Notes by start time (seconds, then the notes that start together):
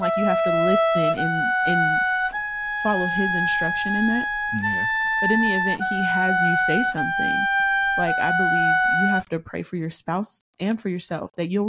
0.00 E5
1.16 F#5
2.31 G#5
4.62 A5
5.78 F#5
6.95 G5
8.06 F#5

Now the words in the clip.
Like you have to listen and, and follow His instruction in that. Yeah. But in the event he has you say something, like I believe you have to pray for your spouse and for yourself that you'll